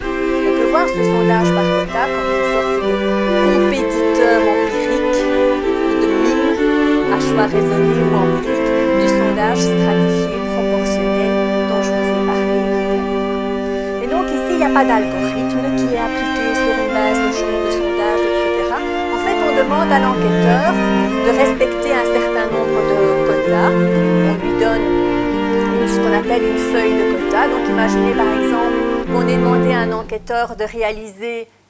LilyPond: <<
  \new Staff \with { instrumentName = "violin" } { \time 4/4 \tempo 4 = 64 c''4. d''8 e''4 d''4 | c''4 b'4 a'2 | g'4 c''4 d''2~ | d''2. dis''4~ |
dis''4 g''4 f''8 dis''8 d''4 | f''4 dis''2 d''4 | c''2 ais'2 | a'4 g'2 f'4 | }
  \new Staff \with { instrumentName = "violin" } { \time 4/4 g'4 a'8 b'8 c''4 b'4 | a'4. g'4 fis'16 e'16 fis'4 | g'8 fis'8 e'4 a'4 g'4~ | g'1~ |
g'4 c''2 ais'4 | f'4 ais'8 a'8 ais'8 c''8 f'4 | g'4 f'8 dis'8 d'4. e'8 | f'2 e'4 c'4 | }
  \new Staff \with { instrumentName = "viola" } { \time 4/4 e'4 f'4 g'4. f'8 | e'4 d'4 e'4 d'8 c'8 | b4 c'2 b4~ | b2. c'4~ |
c'4 dis'4 c'8 f'4. | d'2 c'4 ais4~ | ais4 a4 f4 ais4 | c'4 d'4 c'8 ais8 a4 | }
  \new Staff \with { instrumentName = "cello" } { \time 4/4 c'4 f4 c'4 g4 | a4 b4 c'4 d'8 d8 | e4 a8 g8 f4 g4~ | g2. c'4 |
c4 c'4 a4 ais4~ | ais8 a8 g8 f8 g8 a8 ais4 | dis4 f4 ais,4 g4 | a4 ais8 g8 c'4 f4 | }
>>